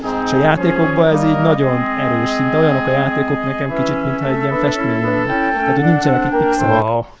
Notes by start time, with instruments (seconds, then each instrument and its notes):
0.00 bassoon G#2, clarinet C4, oboe D#4, flute G#4
0.54 bassoon F3, clarinet C#4, oboe G#4, flute C#5
1.05 bassoon G3, clarinet A#3, oboe A#4, flute D#5
1.57 bassoon G#3, clarinet C4, oboe G#4
3.67 bassoon E3, clarinet C#4, flute E5
4.21 bassoon A3, oboe A4
4.49 bassoon B3, clarinet D4
4.72 bassoon C#4, clarinet E4
5.01 bassoon B3, clarinet D4
5.26 bassoon C#4, clarinet E4, flute G5
5.53 bassoon A3, clarinet C#4
5.77 clarinet D4, bassoon D4, flute F#5
6.05 bassoon C4
6.30 bassoon A#3, oboe A#4, flute G5
6.57 bassoon A3, oboe C5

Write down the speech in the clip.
És a játékokban ez így nagyon erős, szinte olyanok a játékok nekem kicsit, mintha egy ilyen festmény lenne. Tehát, hogy nincsenek így pixelek. Wow.